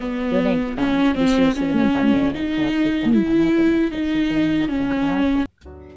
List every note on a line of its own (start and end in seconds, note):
0.00 0.77 B3
0.78 1.14 C#4
1.14 1.53 C4
1.55 2.33 C#4
2.34 3.12 D#4
3.13 3.91 E4
3.91 4.68 D#4
4.68 5.46 C#4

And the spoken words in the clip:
4年間履修する中で変わっていったのかなと思って、そこら辺だったのかなと